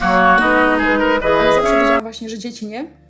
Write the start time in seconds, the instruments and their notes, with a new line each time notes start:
0.00 bassoon F#3, clarinet A#3, oboe F#4, flute C#5
0.38 bassoon B3, clarinet D#4, flute D#5
0.78 bassoon G#3, oboe G#4
0.84 flute B4
0.99 oboe A#4
1.20 bassoon E3, clarinet G#4, oboe B4, flute D#5
1.61 bassoon C#4, oboe C#5, flute E5